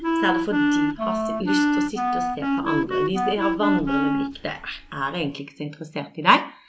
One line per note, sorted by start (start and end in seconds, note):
0.00 0.48 E4
0.48 0.96 D4
0.96 1.43 A3
1.43 1.91 D4
1.93 2.38 B3
2.38 2.62 C#4
2.62 2.86 E4
2.87 3.10 F#4
3.11 3.35 B3
3.36 3.57 E4
3.57 3.81 D4
3.82 4.30 C#4